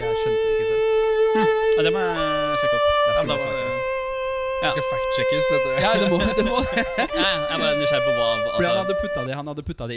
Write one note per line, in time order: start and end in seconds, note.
0.00 2.15 A4
2.15 3.24 D5
3.26 7.08 C5
7.08 9.26 D5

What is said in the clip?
Jeg skjønte det ikke selv. Ja, det må jeg sjekke opp. Det er Ja, skumle da var- saker. Ja. Skal fact-checkes etter det. Ja, det må, det må. Jeg bare nysgjerrig på hva Fordi han altså, hadde putta det Han hadde putta det